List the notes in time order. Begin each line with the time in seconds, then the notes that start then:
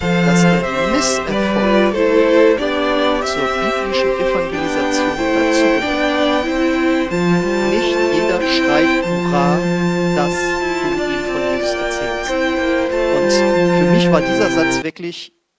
0.00 F3 A4 C5 F5
0.60 C4 G4 E5
1.27 G3 B4 D5
1.62 F4
1.91 A3 E4 A4 C5
2.57 B3 D4 G4 D5
3.21 C4 E5
3.90 C5
4.51 B3 D4 G5
5.16 A3 E4 C5
5.80 B3 D4 D5
6.42 C4 E4 C5
7.09 F3 F4 A5
7.43 G3
7.76 A3
8.39 C4 E4 G5
9.02 F3 F4 A5
10.31 F4
10.60 E4
10.94 D4 D5
11.27 C4
11.60 A#3 G5
12.27 C4 E4 C5
12.57 A#3
12.90 A3 F4 A5
13.22 G3
13.55 F3
14.16 C3 E4 G5
14.51 A#4